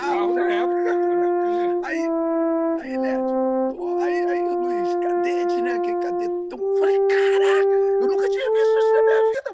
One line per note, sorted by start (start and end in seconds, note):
0.00 1.87 F4
1.87 2.81 E4
2.82 3.76 C4
3.77 6.57 F4
6.57 8.43 G4
8.43 9.35 A4